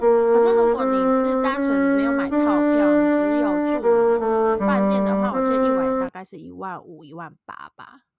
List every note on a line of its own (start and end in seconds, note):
0.00 0.76 A#3
0.76 1.52 C4
1.52 2.28 C#4
2.30 3.81 D4
3.81 4.19 A#3
4.19 4.57 A3
4.58 5.31 G3
5.31 6.07 C4